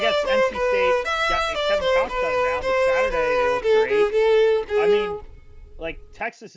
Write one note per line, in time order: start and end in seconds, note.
0.00 0.25 D5
0.25 0.51 C5
0.53 1.04 B4
1.04 1.54 E5
1.54 1.80 D5
1.80 2.06 C5
2.09 2.61 B4
2.61 3.10 C5
3.10 3.61 B4
3.62 3.88 A4
3.88 4.12 G#4
4.12 4.64 A4
4.68 5.20 G#4